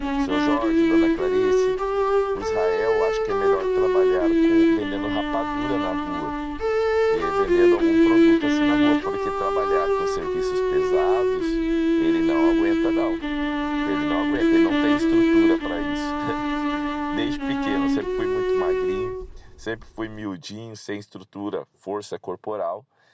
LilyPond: \new Staff \with { instrumentName = "viola" } { \time 4/4 \tempo 4 = 100 cis'8 d'8 e'4 fis'4 g'4 | a'4. g'8 fis'4 e'4 | d'2. a'4 | g'8 f'8 e'4 d'4 g'4~ |
g'4 fis'2 e'4~ | e'2 d'2 | e'8 d'8 e'4 d'2~ | d'4 cis'4 fis'2 | }